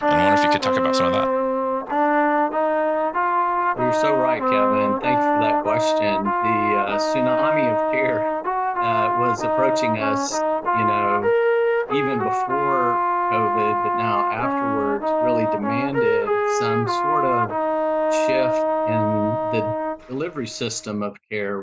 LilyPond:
\new Staff \with { instrumentName = "trombone" } { \time 4/4 \tempo 4 = 96 d'4 c'2 d'4 | dis'4 f'4 dis'4 c'4 | d'4 dis'4 f'4 dis'4~ | dis'4. fis'8 f'4 dis'4 |
cis'8 dis'8 f'4 ais'4 gis'8 fis'8 | f'2. cis'4 | dis'4 cis'8 ais'8 gis'4 f'4 | dis'1 | }